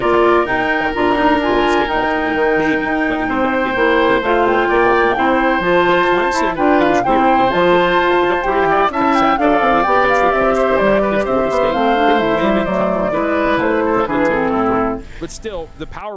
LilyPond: <<
  \new Staff \with { instrumentName = "flute" } { \time 4/4 \tempo 4 = 128 d''4 g''4 ais''4 gis''4 | g''1~ | g''4 f''8 g''2~ g''8 | a''2 g''8 f''8 g''4 |
a''2 g''4 a''8 g''8 | f''4 g''8 f''8 e''4 d''4 | e''4 f''4 e''4 d''4~ | d''4 c''4 b'8 a'4. | }
  \new Staff \with { instrumentName = "oboe" } { \time 4/4 ais'1~ | ais'2. c''4~ | c''2 d''4 c''4~ | c''2 b'4 c''4~ |
c''2~ c''8 d''8 e''4 | d''2~ d''8 c''4 b'8 | c''1 | b'4. a'8 gis'4 e'4 | }
  \new Staff \with { instrumentName = "clarinet" } { \time 4/4 f'4 dis'4 f'8 dis'8 f'4 | dis'1 | e'4 f'2 e'4 | f'4. e'8 f'4 e'4 |
f'2 g'4 e'4 | a'4 g'2.~ | g'4 c'8 d'8 e'4 a4 | e'2 d'8 c'4. | }
  \new Staff \with { instrumentName = "bassoon" } { \time 4/4 ais4 dis'4 d'2 | dis'4 dis4 dis'4 c'4 | ais4 a4 ais4 c'4 | f4 f'8 e'8 d'4 c'4 |
f4 f'4 e'4 cis'4 | d'8 c'8 b4 c'4 g4 | c'8 b8 a4. g8 fis4 | gis4 a4 e4 a,4 | }
>>